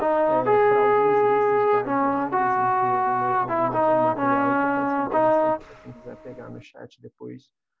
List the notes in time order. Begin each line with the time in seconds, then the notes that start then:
0.00 D#4
0.45 G#4
1.85 C#4
2.32 F#4
3.48 E4
3.72 D#4
4.16 C#4
5.12 D#4